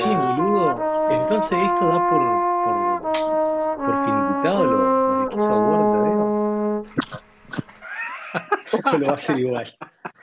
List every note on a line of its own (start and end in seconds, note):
0.00 0.37 F#4
0.37 0.75 F4
0.75 1.50 D#4
1.50 3.02 F4
3.02 3.78 D#4
3.78 4.54 C#4
4.55 5.31 C4
5.32 6.84 G#3